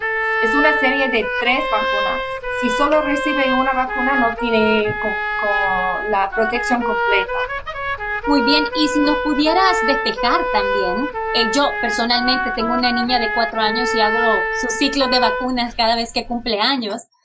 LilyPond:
\new Staff \with { instrumentName = "oboe" } { \time 4/4 \tempo 4 = 124 a'2~ a'8 b'8 c''4~ | c''4 b'4 c''2 | gis'4 ais'4 gis'2~ | gis'4 fis'8 gis'8 ais'4 b'8 cis''16 dis''16 |
cis''8 gis'8 ais'4 b'4. a'8~ | a'4 b'2 a'4 | gis'4 fis'4 e'8 fis'8 gis'4 | a'2. b'4 | }